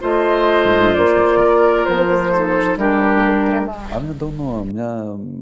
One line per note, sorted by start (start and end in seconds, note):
0.00 0.95 A3
0.00 2.31 F4
0.00 1.39 C5
0.00 0.94 D#5
0.94 1.87 A#3
0.94 1.84 D5
1.39 2.31 A#4
1.84 2.75 F3
1.84 2.77 C5
2.32 2.77 D#4
2.32 2.78 A4
2.75 3.68 G3
2.75 3.70 D4
2.75 3.71 G4
2.75 3.70 A#4